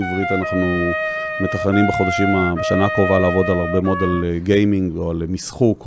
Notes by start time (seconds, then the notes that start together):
0.00 F#5
0.21 F5
0.42 D#5
1.71 F5
2.55 D#5
3.84 C#5